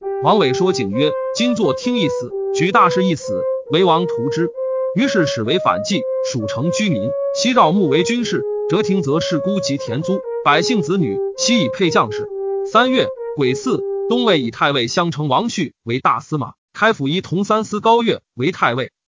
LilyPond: \new Staff \with { instrumentName = "horn" } { \time 4/4 \tempo 4 = 132 g'2 c''4 d''8 c''8 | b'4 g'4 b'4 c''4 | ais'2 c''4 cis''4 | dis''4 c''4 cis''8 c''8 cis''4~ |
cis''8 c''8 ais'4 gis'2 | cis''4. c''16 ais'16 c''8 ais'8 gis'4 | g'4 c''4 ais'8 gis'8 g'4 | c''4 ais'8 gis'8 g'2 | }